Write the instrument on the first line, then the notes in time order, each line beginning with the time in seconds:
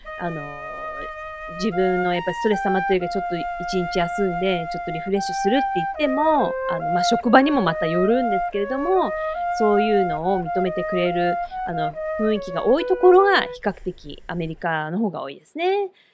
flute
0.04 D#5
1.71 F5
2.13 A#5
2.52 G5
2.99 F5
5.12 G5
5.95 D#5
6.38 C5
6.79 F5
7.24 C#5
7.66 D#5
8.08 F5
8.52 C#5
8.95 D#5
9.34 F5
10.22 F#5
10.44 F5
10.65 D#5
11.04 F5
11.48 F#5
11.71 F5
11.93 D#5
12.34 C#5
12.76 B4